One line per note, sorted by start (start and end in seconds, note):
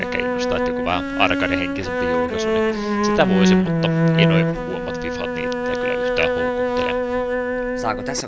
0.00 0.89 B3
0.89 1.80 C#4
1.84 2.29 B3
2.29 2.74 A3
2.74 3.19 G#3
3.20 3.64 F#3
3.64 4.54 E3
4.54 8.18 B3